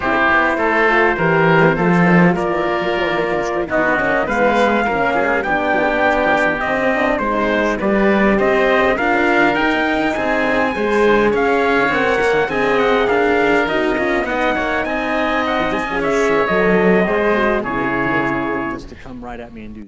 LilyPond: <<
  \new Staff \with { instrumentName = "trumpet" } { \time 4/4 \tempo 4 = 102 c''1 | d''2~ d''16 dis''4 f''8.~ | f''4~ f''16 g''2 dis''8.~ | dis''16 c''4 d''4 dis''4 f''8.~ |
f''16 g''4 gis''2 f''8.~ | f''16 fis''4 gis''8 fis''8 f''4 dis''8.~ | dis''16 fis''4 gis''4 fis''8 gis''8 e''8. | dis''2 cis''2 | }
  \new Staff \with { instrumentName = "oboe" } { \time 4/4 g'4 a'4 ais'4 a'4 | ais'2~ ais'16 fis'4 b'8.~ | b'16 ais'8 gis'8 g'2~ g'8.~ | g'16 c''4 b'4 c''4 ais'8.~ |
ais'4~ ais'16 gis'4 c''4 cis''8.~ | cis''4~ cis''16 dis''4 ais'4.~ ais'16~ | ais'16 dis''8 cis''8 dis''2 cis''8.~ | cis''4 c''4 gis'2 | }
  \new Staff \with { instrumentName = "horn" } { \time 4/4 e'4. f'8 g'4 f'4~ | f'2~ f'16 dis'8 cis'8 b8.~ | b16 cis'4 d'2 c'8 d'16~ | d'16 dis'4 g'2 f'8.~ |
f'16 dis'2 gis'4.~ gis'16~ | gis'16 ais'4 gis'2 fis'8 f'16~ | f'16 dis'2~ dis'8. gis'4 | a'4 gis'8 fis'8 e'2 | }
  \new Staff \with { instrumentName = "cello" } { \time 4/4 c'8 b8 a4 e4 f4 | ais2~ ais16 b8 ais8 gis8.~ | gis16 ais4 b2 c'8.~ | c'16 gis4 g4 c'4 d'8.~ |
d'16 dis'4 c'4 gis4 cis'8.~ | cis'16 c'8 ais8 c'4 d'4 dis'8 cis'16~ | cis'16 b8 ais8 c'4.~ c'16 cis'4 | fis4 gis4 cis2 | }
>>